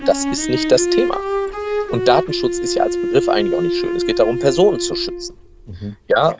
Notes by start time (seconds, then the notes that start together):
0.00 C#4
0.37 D#4
0.76 F4
1.12 G4
1.52 G#4
1.88 F#4
2.26 F4